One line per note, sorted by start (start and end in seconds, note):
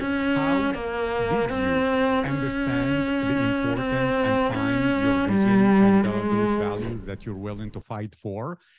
0.00 0.74 C#4
0.74 1.49 A#3
1.49 2.25 C4
2.26 3.77 C#4
3.77 4.53 C4
4.55 5.29 C#4
5.29 6.04 G3
6.06 6.81 G#3